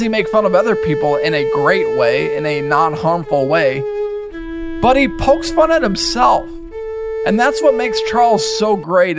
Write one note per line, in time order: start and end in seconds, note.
0.00 3.21 A4
3.22 4.30 G#4
4.31 6.71 E4
6.71 8.83 A4